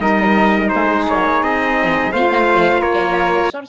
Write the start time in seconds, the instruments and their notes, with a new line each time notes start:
0.00 cello G3, saxophone D#4, flute A#4, trumpet D#5
0.68 cello G#3, flute G#4, trumpet C5
1.08 cello A#3, trumpet C#5
1.42 cello C4, trumpet D#5
2.11 cello A3, saxophone F4, flute C5, trumpet F5
2.80 cello A#3, flute A#4, trumpet C#5